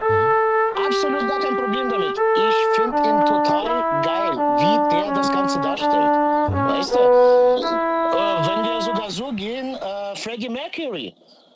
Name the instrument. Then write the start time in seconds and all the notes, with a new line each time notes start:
trombone
0.00 A4
0.74 G4
2.16 A4
2.91 D4
3.64 E4
4.36 D4
5.05 C#4
5.78 D4
6.51 C#4
6.90 B3
7.61 E4